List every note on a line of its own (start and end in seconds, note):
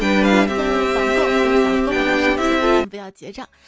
0.00 0.48 G3
0.00 0.48 D4
0.00 0.47 B4
0.00 0.24 G5
0.24 0.46 F5
0.46 1.91 C4
0.46 1.89 C4
0.46 2.60 G4
0.46 1.89 E5
1.89 2.37 B3
1.89 2.36 D4
1.89 2.37 G5
2.37 2.84 C4
2.37 2.61 E4
2.37 2.84 E5
2.60 2.84 F4
2.60 2.84 A4